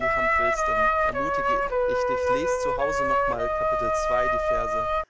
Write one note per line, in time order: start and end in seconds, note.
0.00 0.56 E5
0.56 1.12 D#5
1.13 1.69 C#5
1.69 2.78 B4
2.78 3.34 C#5
3.36 5.04 D#5